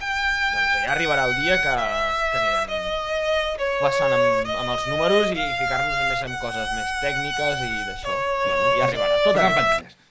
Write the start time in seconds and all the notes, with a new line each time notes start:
0.00 G5
0.87 F#5
1.77 E5
2.68 D#5
3.58 C#5
4.45 D#5
5.34 F5
6.27 F#5
8.04 C#5
8.95 D5
9.36 E5